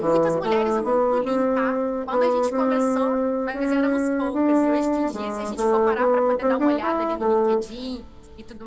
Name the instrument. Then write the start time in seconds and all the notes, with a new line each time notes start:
bassoon
0.00 E3
0.43 A3
0.83 B3
1.23 C4
2.09 B3
2.50 C4
3.52 C#4
4.32 D4
5.13 G#3
5.56 A3
5.95 B3
6.41 C4
6.58 D4
6.82 E4
7.19 A3